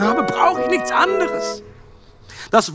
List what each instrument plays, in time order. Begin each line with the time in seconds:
0.00 tuba A#3, trombone F#4, horn C#5, trumpet F#5
0.54 tuba B3, horn B4, trumpet D#5
1.05 tuba G#3, trombone E4, trumpet E5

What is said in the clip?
habe, brauche ich nichts anderes. Das